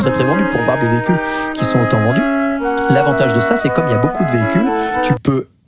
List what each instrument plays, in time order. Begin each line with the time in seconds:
0.00 bassoon C4, clarinet D#4, oboe G#4, flute C5
0.30 bassoon C#4
0.55 bassoon D#4, flute A#4
1.04 oboe G4
1.55 bassoon C4, oboe G#4, flute D#5
2.04 clarinet C#4, bassoon C#4, flute E5
2.58 bassoon A#3, oboe F#4, flute F#5
3.10 flute E5
3.59 clarinet B3, bassoon B3, flute D#5
4.12 bassoon G#3, oboe G#4, flute E5
4.37 bassoon C#4, clarinet E4
4.63 bassoon A3, oboe A4, flute F#5
4.89 bassoon B3, clarinet D#4